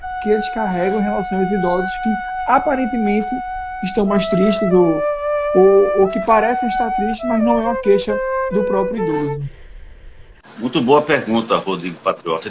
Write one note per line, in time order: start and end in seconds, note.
0.00 4.03 F#5
4.03 4.70 E5
4.70 6.04 D5
6.04 6.26 E5
6.26 7.16 F#5
7.18 7.39 E5
7.39 7.61 D5
7.63 7.82 C5
7.82 8.04 B4
8.07 8.50 C5
8.50 8.95 B4
8.96 9.41 A4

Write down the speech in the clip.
que eles carregam em relação aos idosos que aparentemente estão mais tristes ou, ou, ou que parecem estar tristes, mas não é uma queixa do próprio idoso. Muito boa pergunta, Rodrigo Patriota.